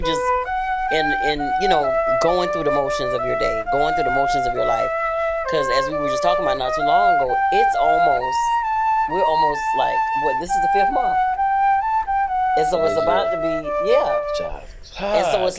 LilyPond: \new Staff \with { instrumentName = "flute" } { \time 4/4 \tempo 4 = 132 b'4 fis''4 g''4 fis''4 | e''4 d''2 e''4 | f''2 e''2 | c''4 d''4. dis''8 f''4 |
g''4 f''4 ais''4 a''4 | ais''4 a''2 g''4 | fis''4 g''4 a''8 g''8 fis''4 | e''2 d''2 | }